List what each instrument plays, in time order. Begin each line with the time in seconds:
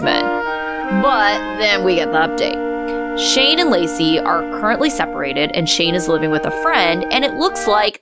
0.00 bassoon D4, clarinet F4, oboe A#4, flute F5
0.42 bassoon D#4, clarinet D#4, flute G5
0.82 bassoon C4, oboe C5
1.26 bassoon G#3, flute G#5
1.66 bassoon A#3, clarinet D4, oboe A#4, flute F5
5.79 bassoon D#3, clarinet D#4, flute G5
7.47 clarinet A#3, oboe G4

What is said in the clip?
men. But then we get the update. Shane and Lacey are currently separated, and Shane is living with a friend, and it looks like